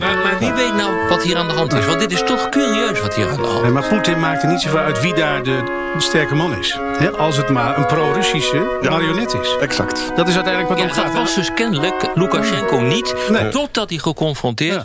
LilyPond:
<<
  \new Staff \with { instrumentName = "flute" } { \time 4/4 \tempo 4 = 143 cis''4 e''4 cis''4 b'4 | e''4 fis''4 e''4 dis''4 | cis''4 dis''4 f''4 dis''4~ | dis''4 cis''2. |
f''4 dis''4 f''4 fis''4 | dis''4 cis''4 dis''4 b'4 | fis''2 gis''2 | fis''4 e''2 dis''4 | }
  \new Staff \with { instrumentName = "oboe" } { \time 4/4 a'4 b'4 a'4 b'4 | cis''4 dis''4 cis''4 c''4 | ais'4 gis'2 cis''4 | c''4 gis'2. |
cis''4 c''4 cis''2 | b'4 ais'4 b'4 fis'4 | b'1 | c''4 cis''2 b'4 | }
  \new Staff \with { instrumentName = "clarinet" } { \time 4/4 fis'4 e'2~ e'8 fis'8 | gis'4 a'4 gis'4. fis'8 | f'4 dis'4 cis'8 c'8 ais'4 | gis'8 fis'8 f'2. |
gis'2. fis'4~ | fis'2. dis'4~ | dis'2 e'2 | fis'4 gis'4 fis'2 | }
  \new Staff \with { instrumentName = "bassoon" } { \time 4/4 fis4 gis4 a4 gis4 | cis'4 c'4 cis'4 gis4 | ais4 c'4 cis'4 fis4 | gis4 cis2. |
cis'4 gis4 cis'8 b8 ais4 | b4 fis4 b4 b,4~ | b,4 b4 e'2 | dis'4 cis'4 ais4 b4 | }
>>